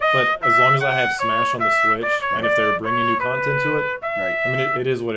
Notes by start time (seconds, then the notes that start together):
0.00 D#5
0.41 E5
0.80 F#5
1.18 C#5
1.59 E5
2.02 D5
2.20 C#5
2.41 D5
2.84 C#5
3.19 B4
4.02 E5